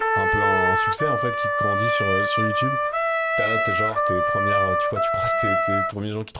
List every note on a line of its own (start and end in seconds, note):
0.00 0.97 A4
0.98 2.92 D5
2.92 3.90 E5
3.94 4.93 D5
4.95 5.91 E5